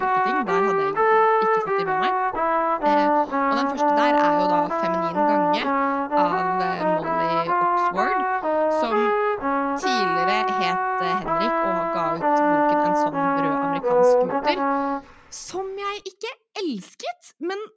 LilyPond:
\new Staff \with { instrumentName = "trombone" } { \time 4/4 \tempo 4 = 128 fis'4 g'4 a'4. g'8 | fis'4 e'4 d'4 cis'4 | d'2 e'4 d'4 | cis'4 d'8 fis'4 dis'8 e'4 |
f'4 fis'4 dis'4 gis'4 | cis'4 fis'2. | e'2 d'2 | cis'4. b4 cis'16 d'16 cis'4 | }